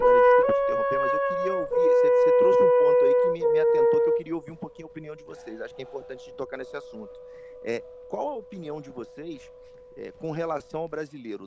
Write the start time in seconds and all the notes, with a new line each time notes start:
0.00 B4
0.42 C#5
1.71 B4
3.40 A#4
4.24 B4